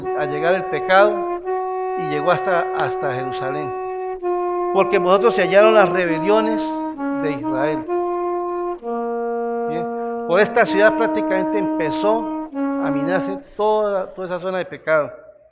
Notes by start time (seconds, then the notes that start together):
0.00 F#4
0.93 F4
1.40 F#4
4.18 F4
5.11 F#4
5.55 F4
6.03 D#4
6.94 C#4
7.39 D#4
7.83 F4
8.79 A#3
10.62 D#4
12.49 C#4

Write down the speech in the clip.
a llegar el pecado y llegó hasta, hasta Jerusalén. Porque vosotros se hallaron las rebeliones de Israel. Por esta ciudad prácticamente empezó a minarse toda, toda esa zona de pecado.